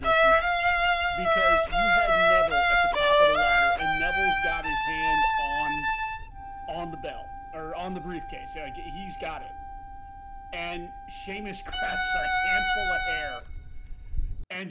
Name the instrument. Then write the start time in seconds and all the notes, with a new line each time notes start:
violin
0.03 E5
0.41 F5
1.24 E5
1.72 F5
2.06 E5
2.50 F5
2.95 D5
3.35 F5
3.78 G5
4.63 A5
6.28 G5
11.72 F#5